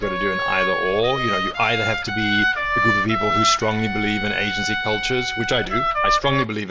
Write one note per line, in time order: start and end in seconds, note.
0.01 1.03 C#5
1.03 1.54 D#5
1.54 2.05 F5
2.07 2.55 F#5
2.55 3.07 D5
3.08 3.59 E5
3.60 5.67 F#5
5.70 5.94 E5
5.94 6.20 D5
6.23 6.44 C#5